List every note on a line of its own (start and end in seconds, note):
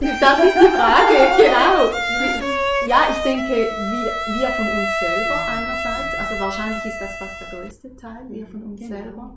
0.02 0.96 G5
0.96 1.44 F5
1.44 1.92 D#5
1.92 2.40 F5
2.40 2.88 C#5
2.89 3.36 D#5
3.36 7.68 E5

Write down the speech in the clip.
Das ist die Frage, genau. Ja, ich denke, wir, wir von uns selber ja. einerseits, also wahrscheinlich ist das fast der größte Teil, wir von uns genau, selber.